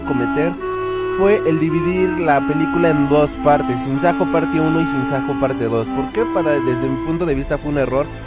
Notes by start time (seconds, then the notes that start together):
0.00 C#4
0.57 F#4
1.65 F4
1.93 D#4
2.20 C#4
3.34 C4
3.90 C#4
5.82 C4
6.12 E4